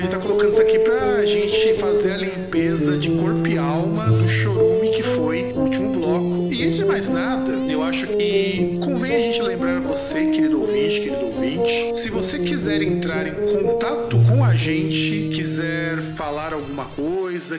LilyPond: \new Staff \with { instrumentName = "tuba" } { \time 4/4 \tempo 4 = 119 fis8 gis8 a4 gis4 a8 gis8 | fis4 e8 d8 e2 | a,4 a4 b4 c'4 | f4 e8 g8 c'2 |
gis8 g8 f4 ais4 c'8 cis'8 | dis'4 gis4 cis'8 c'8 ais4 | fis8 f8 dis8 f8 fis8 gis8 ais4 | ais,4 dis2. | }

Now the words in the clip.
gente tá colocando isso aqui pra gente fazer a limpeza de corpo e alma do chorume que foi o último bloco. E antes de mais nada, eu acho que convém a gente lembrar a você, querido ouvinte, querido ouvinte, se você quiser entrar em contato com a gente, quiser falar alguma coisa,